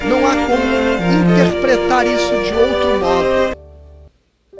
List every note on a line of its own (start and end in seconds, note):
0.00 0.50 A#3
0.00 0.49 D4
0.00 0.48 A#4
0.00 1.25 F5
0.49 0.98 A3
0.49 1.00 C4
0.49 0.99 C5
0.98 1.49 F3
0.98 2.50 F4
0.98 1.24 A#4
1.25 1.52 A4
1.25 1.51 D#5
1.50 2.51 A#3
1.50 2.52 A#4
1.50 3.02 D5
2.50 3.01 B3
2.50 3.51 G4
2.50 3.03 D5
3.01 3.51 C4
3.01 3.54 C5
3.01 3.52 D#5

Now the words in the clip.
Não há como interpretar isso de outro modo